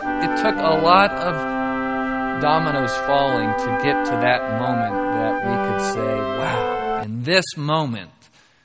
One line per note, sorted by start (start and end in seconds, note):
0.00 0.53 B2
0.00 1.08 D4
0.00 0.28 G4
0.00 0.54 G5
0.28 0.56 A4
0.53 1.07 G2
0.53 1.05 B4
0.53 0.81 F5
0.81 3.24 E5
1.05 2.71 C3
1.05 3.24 C4
1.05 5.37 G4
2.73 3.25 C4
3.25 4.32 B3
3.25 3.52 D4
3.25 4.05 G5
3.55 3.80 C4
3.80 4.32 D4
4.05 4.32 F5
4.32 4.86 C4
4.32 4.60 E5
4.61 4.88 F5
4.87 5.41 B3
4.87 5.41 D4
4.87 5.95 G5
5.41 5.94 G3
5.41 6.49 G4
5.41 5.94 B4
5.94 6.49 C4
5.94 7.02 C5
5.94 6.49 E5
6.49 6.76 B3
6.49 7.03 A4
6.49 7.03 F#5
6.78 7.03 A3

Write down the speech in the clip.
it took a lot of dominoes falling to get to that moment that we could say, wow, in this moment,